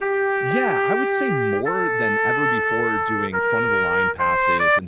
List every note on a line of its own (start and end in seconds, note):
0.00 1.64 G4
1.64 3.31 A4
3.33 4.16 A#4
4.19 4.59 C5
4.59 4.79 D5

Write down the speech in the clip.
Yeah, I would say more than ever before doing front of the line passes and